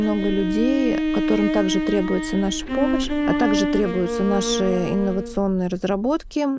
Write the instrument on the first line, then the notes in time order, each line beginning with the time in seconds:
viola
0.00 D#4
2.68 C4
3.09 D4
3.83 A#3